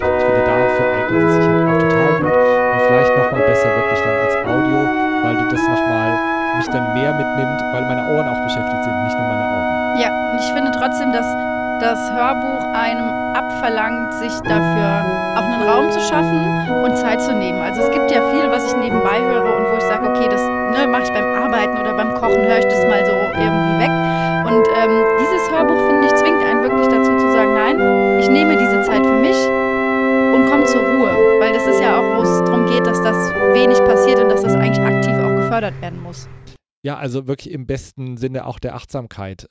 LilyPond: <<
  \new Staff \with { instrumentName = "trumpet" } { \time 4/4 \tempo 4 = 54 b'4. cis''8 dis''4 e''4 | fis''4 gis''4 fis''2~ | fis''1~ | fis''4 gis''2 fis''4~ |
fis''4. e''8 dis''2 | e''4 g''4 c''4 d''4 | e''4 f''4 e''2~ | e''4 d''2 e''4 | }
  \new Staff \with { instrumentName = "horn" } { \time 4/4 fis'4 gis'8 ais'8 b'4 cis''4 | b'1~ | b'1~ | b'1 |
cis''8. b'16 ais'4 b'2~ | b'2 a'4 g'4~ | g'1 | a'2 g'2 | }
  \new Staff \with { instrumentName = "trombone" } { \time 4/4 dis'4 e'4 fis'4 gis'4 | fis'4 e'4 dis'2~ | dis'1~ | dis'4 e'2 dis'4 |
cis'4 fis'2. | b4 e'2 d'4 | c'4 g4 c'2~ | c'2 b4 g4 | }
  \new Staff \with { instrumentName = "tuba" } { \time 4/4 b4 e4 b4 cis'4 | dis'4 e'4 b2~ | b1~ | b4 e8 fis8 gis8 e8 b4 |
ais4 fis4 b2 | g8 fis8 e4 a4 b4 | c'4 b4 c'4. b8 | a8 g8 f4 g4 c4 | }
>>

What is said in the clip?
ich finde, dafür eignet es sich halt auch total gut. Und vielleicht nochmal besser wirklich dann als Audio, weil du das nochmal mich dann mehr mitnimmt, weil meine Ohren auch beschäftigt sind, nicht nur meine Augen. Ja, und ich finde trotzdem, dass das Hörbuch einem abverlangt, sich dafür auch einen Raum zu schaffen und Zeit zu nehmen. Also es gibt ja viel, was ich nebenbei höre und wo ich sage, okay, das ne, mache ich beim Arbeiten oder beim Kochen, höre ich das mal so irgendwie weg. Und ähm, dieses Hörbuch, finde ich, zwingt einen wirklich dazu zu sagen, nein, ich nehme diese Zeit für mich und komme zur Ruhe. Weil das ist ja auch, wo es darum geht, dass das wenig passiert und dass das eigentlich aktiv auch gefördert werden muss. Ja, also wirklich im besten Sinne auch der Achtsamkeit.